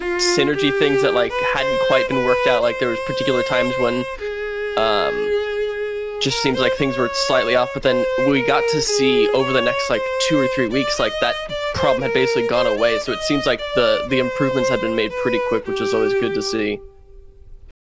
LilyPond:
\new Staff \with { instrumentName = "violin" } { \time 4/4 \tempo 4 = 115 f'4 g'4. b'8 c''4 | b'4 c''2. | gis'1 | ais'8 c''8 cis''2 c''4 |
ais'4 gis'4 cis''4 c''4~ | c''8 d''8 dis''4 d''8 c''8 ais'4 | c''8 d''8 dis''4 d''4 c''4~ | c''4 b'4 g'2 | }